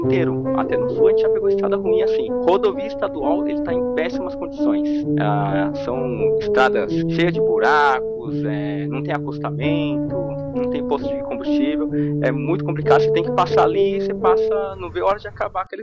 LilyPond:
\new Staff \with { instrumentName = "tuba" } { \time 4/4 \tempo 4 = 131 c4 c'8 b8 a4 g4 | a4 b4 cis'4 d'4 | b4 cis'4 d'4 d4 | d'8 cis'8 b8 a8 gis4 e4 |
a2 d2~ | d4 d'4 cis'4 b4 | cis'4 d'4 d2 | a4 b8 a8 g4 a4 | }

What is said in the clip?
inteiro. Até no sul a gente já pegou estrada ruim assim. Rodovia estadual, ele está em péssimas condições. Ah, são estradas cheias de buracos, é, não tem acostamento, não tem posto de combustível. É muito complicado. Você tem que passar ali e você passa, não vê hora de acabar aquela